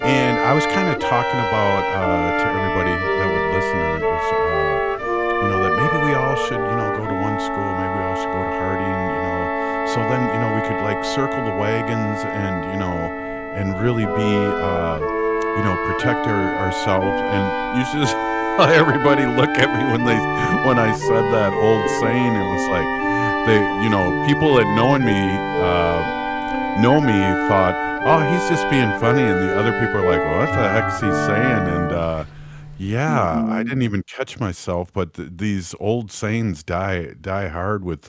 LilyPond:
<<
  \new Staff \with { instrumentName = "trumpet" } { \time 4/4 \tempo 4 = 60 f''4 g''4 f''8 e''4.~ | e''4 d''2 e''4~ | e''1~ | e''2. cis''4 |
fis''4 g''2 fis''8 g''8 | a''4 ais''2 a''4~ | a''4 g''2 fis''4 | g''4 fis''4 e''4 d''4 | }
  \new Staff \with { instrumentName = "oboe" } { \time 4/4 d''4 e''4 d''2 | cis''4 d''4. d'8 a'4~ | a'1~ | a'2 b'4 a'4~ |
a'4 b'4 a'2 | d''4 b'8 c''8 d''2~ | d''8 c''8 b'2 a'4 | b'4 a'4. g'8 fis'4 | }
  \new Staff \with { instrumentName = "saxophone" } { \time 4/4 a'4 ais'4 a'4 ais'4 | a'8 g'8 f'8 fis'16 a'8. g'8 cis'4~ | cis'1~ | cis'2 b4 e'4 |
d'2 e'4 d'8 e'8 | fis'4 g'2. | fis'4 d'2.~ | d'2 cis'4 a4 | }
  \new Staff \with { instrumentName = "tuba" } { \time 4/4 d'4 cis'4 d'4 g4 | a4 ais2 a4~ | a1~ | a2 gis4 a4 |
d'8 cis'8 b4 cis'4 d'4 | d4 g8 a8 b8 c'8 d'4 | d4 g8 a8 b8 c'8 d'4 | g4 a8 g8 a8 g,8 d4 | }
>>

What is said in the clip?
and I was kind of talking about uh, to everybody that would listen, and it was, uh, you know, that maybe we all should, you know, go to one school. Maybe we all should go to Harding. You know, so then you know we could like circle the wagons and you know and really be, uh, you know, protect our, ourselves. And you just everybody look at me when they when I said that old saying and was like they you know people that knowing me uh know me thought oh he's just being funny and the other people are like what the heck's he saying? And uh yeah I didn't even catch myself but th- these old sayings die die hard with